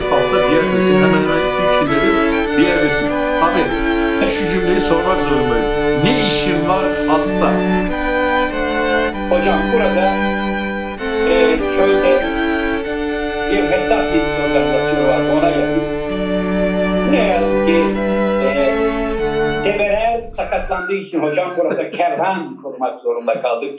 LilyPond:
<<
  \new Staff \with { instrumentName = "violin" } { \time 4/4 \tempo 4 = 97 d''4 cis''4 d''4 e''8. g''16 | fis''4 g''2 fis''4~ | fis''2.~ fis''8. a''16~ | a''8. g''4 fis''4 g''4~ g''16~ |
g''4.~ g''16 fis''4 g''4~ g''16~ | g''8. fis''2.~ fis''16~ | fis''2 d''2 | b'4 e''2 fis''4 | }
  \new Staff \with { instrumentName = "violin" } { \time 4/4 b'4. ais'8 b'4 a'4~ | a'4 b'4 a'2~ | a'1~ | a'8. b'4 c''4 b'4~ b'16~ |
b'4.~ b'16 a'4 g'4 a'16~ | a'1~ | a'1 | g'4 b'4 a'2 | }
  \new Staff \with { instrumentName = "viola" } { \time 4/4 fis'2. e'4 | d'2 e'4 d'4~ | d'1~ | d'1~ |
d'4.~ d'16 c'4 d'4 e'16~ | e'8. d'2.~ d'16~ | d'1~ | d'2 cis'4 a4 | }
  \new Staff \with { instrumentName = "cello" } { \time 4/4 b4 fis4 b4 cis'4 | d'4 b4 cis'4 d'4~ | d'4 d2 d'8. fis16~ | fis8. b4 a4 g4~ g16~ |
g4.~ g16 a4 b4 cis'16~ | cis'8. d'2 d4~ d16~ | d2 fis2 | g2 a4 d4 | }
>>